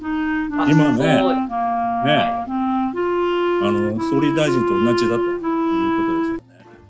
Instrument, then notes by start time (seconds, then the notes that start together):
clarinet
0.00 D#4
0.48 D4
0.98 C4
1.48 A#3
2.45 C4
2.93 F4
3.95 E4
4.44 F4
5.40 E4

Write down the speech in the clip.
今ね。ね、はい、あの総理大臣と同じだということですよね。